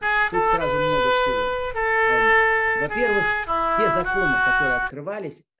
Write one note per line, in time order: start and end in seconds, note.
0.01 0.30 G#4
0.33 0.59 A4
0.59 1.74 B4
1.74 2.89 A4
2.89 3.46 G#4
3.46 4.04 E4
4.04 4.90 F#4